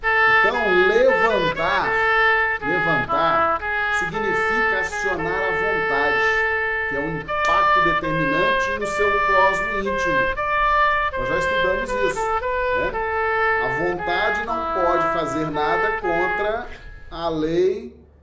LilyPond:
\new Staff \with { instrumentName = "oboe" } { \time 4/4 \tempo 4 = 116 a'4 gis'4 a'8 b'8 cis''8 a'8~ | a'4 gis'4 e'4 gis'4 | a'4. gis'8 a'2~ | a'2 d''4. c''8~ |
c''4 d''2 c''4 | d''4. c''4. b'8 a'8 | b'4 a'2 gis'4 | e'2 a'4 gis'4 | }